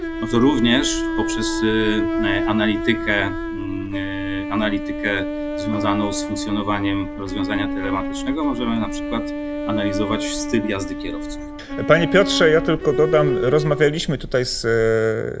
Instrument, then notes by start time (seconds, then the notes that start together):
viola
0.00 E4
3.91 D4
7.26 C#4
8.38 D4
11.67 C#4
12.80 F#4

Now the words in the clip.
no to również poprzez y, e, analitykę, mm, y, analitykę związaną z funkcjonowaniem rozwiązania telematycznego możemy na przykład analizować styl jazdy kierowców. Panie Piotrze, ja tylko dodam, rozmawialiśmy tutaj z, e,